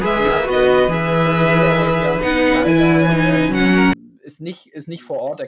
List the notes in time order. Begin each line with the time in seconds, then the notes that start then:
0.00 G#3 G#4 B4 E5
0.27 A#3
0.44 B3 F#4 D#5
0.87 E3 G#4 E5
2.21 B3 D#4 F#5
2.63 E3 E4 G#5
3.11 D#4
3.48 F#3 C#4 F#5
3.74 A#4